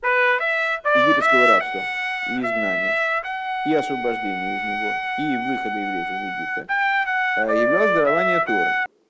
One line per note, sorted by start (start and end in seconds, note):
0.02 0.39 B4
0.39 0.79 E5
0.84 1.21 D5
1.21 1.60 E5
1.60 2.40 F#5
2.42 3.23 E5
3.23 6.66 F#5
6.68 7.05 G5
7.05 7.46 F#5
7.47 8.05 D5
8.05 8.45 E5
8.46 8.86 F#5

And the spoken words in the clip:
египетского рабства и изгнания, и освобождения из него, и выхода евреев из Египта, а, являлось дарование Торы.